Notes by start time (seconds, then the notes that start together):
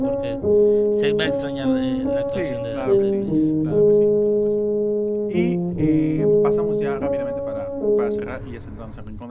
0.00 C#4
0.42 G#3
1.23 C#4
1.62 C4
2.04 C#4
2.85 G3
3.27 D#3
3.69 G#3
5.33 F3
5.78 D#3
6.17 G#3
7.00 C#4
7.81 G#3